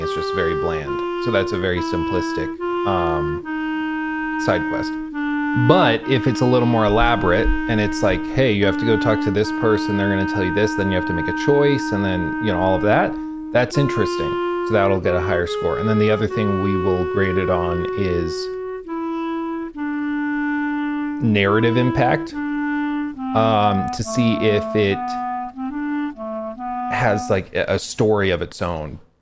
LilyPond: \new Staff \with { instrumentName = "clarinet" } { \time 4/4 \tempo 4 = 70 g'4 f'4 e'4 f'4 | dis'2 d'4 dis'4~ | dis'2 d'4 dis'4~ | dis'1 |
f'4. fis'8 gis'4 fis'4~ | fis'2 e'4 d'4~ | d'4 e'4 d'4 c'8 b8 | a4 b8. c'16 d'8 a8 b4 | }